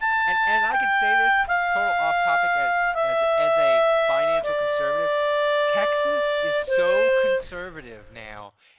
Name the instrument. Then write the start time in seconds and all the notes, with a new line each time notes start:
clarinet
0.00 A5
0.72 G5
1.47 F5
2.94 E5
4.42 D5
6.67 C5